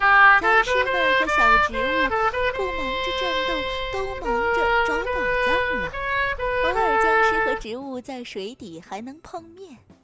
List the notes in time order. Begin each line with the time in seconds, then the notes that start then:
0.00 G4
0.42 A4
0.66 B4
0.85 C5
1.26 D5
1.73 C5
2.10 A4
2.32 B4
2.52 C5
4.24 A#4
5.05 B4
5.93 C#5
6.38 B4
6.74 A4